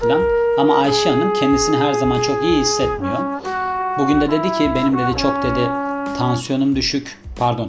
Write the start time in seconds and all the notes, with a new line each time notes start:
0.00 A#4
0.86 G#4
3.00 C#4
3.43 F#4
4.28 E4
4.92 F#4
5.15 C#4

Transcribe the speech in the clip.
filan. Ama Ayşe Hanım kendisini her zaman çok iyi hissetmiyor. Bugün de dedi ki benim dedi çok dedi tansiyonum düşük, pardon